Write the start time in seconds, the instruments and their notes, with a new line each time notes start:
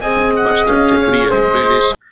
0.00 double bass C4, horn G#4, flute D#5, oboe G#5
0.36 oboe F#5
0.66 double bass C#4, oboe F5
1.00 flute C#5
1.29 double bass G#3, flute C5, oboe D#5